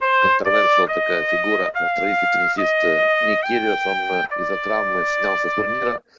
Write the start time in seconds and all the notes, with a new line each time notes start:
0.00 C5
0.44 D5
0.87 D#5
1.74 F5
2.57 D#5
3.42 G5
4.30 D5